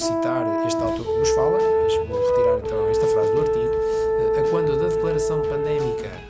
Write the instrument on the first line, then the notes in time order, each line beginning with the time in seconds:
horn
0.00 E4
1.04 A4
2.09 B4
2.62 A4